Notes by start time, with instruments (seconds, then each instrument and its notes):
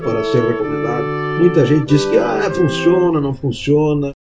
0.00 tuba A3, horn E4, clarinet A4, oboe C#5
0.61 tuba D3, horn F#4, oboe D5
1.83 tuba G3, horn D4, clarinet G4, oboe B4
2.48 tuba E3, horn C4, oboe C5